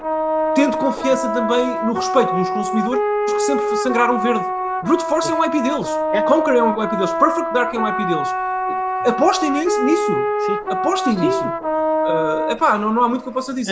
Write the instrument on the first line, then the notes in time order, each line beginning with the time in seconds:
trombone
0.00 D#4
0.99 E4
1.94 F#4
2.91 G#4
3.88 F#4
4.84 E4
5.81 D#4
6.79 E4
7.77 F#4
9.65 G#4
10.65 F#4
11.15 E4
11.62 D#4